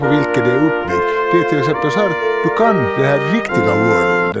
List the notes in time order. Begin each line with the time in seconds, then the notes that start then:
0.00 A#3 D4 F4 A#4
0.87 A3 F4 C5
1.72 A#3 A#4 D5
2.18 A3
2.58 G3 G4 D#5
3.48 F3 C4 A4 F5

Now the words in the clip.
på vilket det är uppbyggt, det är till exempel så här att du kan den här riktiga Wordle,